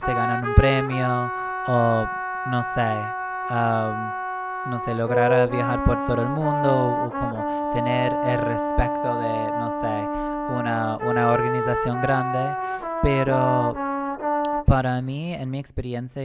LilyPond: \new Staff \with { instrumentName = "trombone" } { \time 4/4 \tempo 4 = 131 fis'4 gis'4 fis'2~ | fis'1~ | fis'2. b4 | cis'2 d'4. cis'8 |
d'1~ | d'1 | a'2 fis'2 | e'4 d'4 cis'4 d'4 | }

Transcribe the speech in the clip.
sé, ganan un premio o no sé, no sé, lograr viajar por todo el mundo o, como tener el respeto de, no sé, una, una organización grande, pero para mí, en mi experiencia,